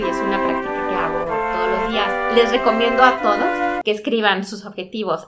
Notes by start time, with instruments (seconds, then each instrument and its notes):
0.00 cello C4, saxophone E4, trumpet G4, flute C5
0.62 cello B3, saxophone D4, flute D5
1.27 cello A3, saxophone A4, trumpet C5, flute F5
1.89 cello B3, saxophone G4, trumpet D5
2.55 cello C4, trumpet C5, flute E5
3.17 cello D4, saxophone F4, trumpet B4, flute F5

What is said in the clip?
y es una práctica que hago todos los días. Les recomiendo a todos que escriban sus objetivos.